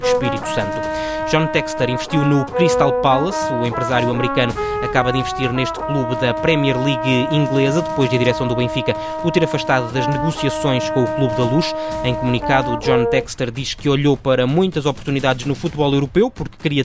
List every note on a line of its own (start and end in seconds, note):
0.01 0.21 B3
0.21 0.41 C#4
0.42 2.08 D#4
2.09 2.50 C#4
2.52 3.08 B3
3.08 3.29 C#4
3.29 3.71 D#4
3.72 3.93 E4
3.93 4.13 D#4
4.15 4.55 C#4
4.55 4.95 G#4
4.95 5.55 F#4
5.55 5.76 E4
5.79 9.93 D#4
9.93 10.35 D4
10.36 12.40 D#4
12.40 12.81 D4
12.83 13.24 A#3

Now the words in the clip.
Espírito Santo. John Texter investiu no Crystal Palace. O empresário americano acaba de investir neste clube da Premier League inglesa, depois de direção do Benfica o ter afastado das negociações com o Clube da Luz. Em comunicado, John Texter diz que olhou para muitas oportunidades no futebol europeu porque queria